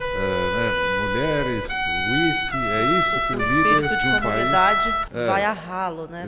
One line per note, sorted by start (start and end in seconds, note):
0.00 1.68 B4
1.68 2.51 F#5
2.51 3.36 E5
3.38 3.81 D5
3.82 4.21 F#5
4.21 5.05 E5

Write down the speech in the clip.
é, né, mulheres, uísque, é isso que o, o líder espírito de um país é, vai a ralo, né?